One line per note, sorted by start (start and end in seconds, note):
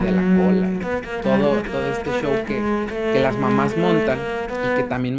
0.00 0.81 F#3
0.82 1.03 B3
1.04 1.23 A#3
1.23 1.44 G3
1.44 1.64 G#3
1.66 2.05 A#3
2.05 2.23 B3
2.23 2.43 A3
2.47 2.88 G#3
2.89 3.29 A3
3.29 3.70 G#3
3.70 4.10 A3
4.10 4.49 A#3
4.49 4.90 B3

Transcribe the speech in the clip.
de la cola y todo, todo este show que, las mamás montan y que también